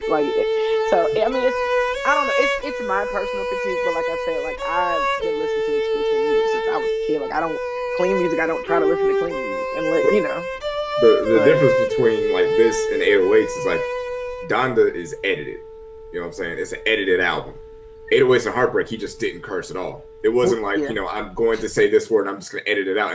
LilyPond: \new Staff \with { instrumentName = "violin" } { \time 4/4 \tempo 4 = 92 a'2 b'4 cis''4 | b'2. cis''4 | a'2.~ a'16 b'8.~ | b'4~ b'16 g'4 c''4.~ c''16~ |
c''16 d''4 c''4 a'4.~ a'16~ | a'16 b'2 a'4.~ a'16~ | a'1~ | a'1 | }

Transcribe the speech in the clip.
Like, it, so I mean, it's I don't know. It's it's my personal critique, but like I said, like I've been listening to explicit music since I was a kid. Like I don't clean music. I don't try to listen to clean music, and let you know. The the But- difference between like this and 808s is like Donda is edited. You know what I'm saying? It's an edited album. 808s and Heartbreak, he just didn't curse at all. It wasn't like, Yeah. you know, I'm going to say this word and I'm just gonna edit it out.